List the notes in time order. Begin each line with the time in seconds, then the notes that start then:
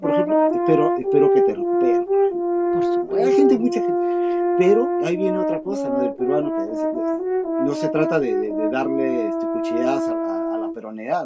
0.02 D4
0.27 D#4
0.50 F4
1.03 G4
1.56 F4
2.06 G4
2.30 F4
3.08 G4
3.58 F4
5.11 D#4
5.64 C#4
6.18 F#4
6.41 E4
6.68 D#4
6.93 E4
7.18 F#4
7.44 E4
7.69 D#4
7.93 E4
8.20 F#4
8.48 D#4
8.73 E4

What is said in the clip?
por ejemplo, espero, espero que te recuperes. Por Hay supuesto. gente, mucha gente. Pero ahí viene otra cosa, ¿no? Del peruano, que a veces, de- no se trata de, de- de darle este, cuchilladas a, a- a la peroneidad,